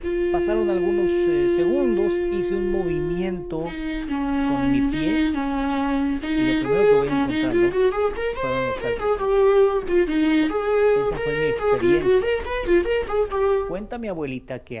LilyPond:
\new Staff \with { instrumentName = "viola" } { \time 4/4 \tempo 4 = 140 f'1~ | f'1~ | f'8 dis'4 cis'2 dis'8~ | dis'8 cis'2 dis'4 gis'8~ |
gis'8 cis'8 dis'8 f'8 fis'8 gis'8 ais'8 c''8~ | c''8 ais'8 gis'8 g'4. f'8 dis'8~ | dis'8 gis'4. ais'4 gis'8 f'8 | fis'8 ais'8 b'8 f'8 ais'8 gis'8 g'4 | }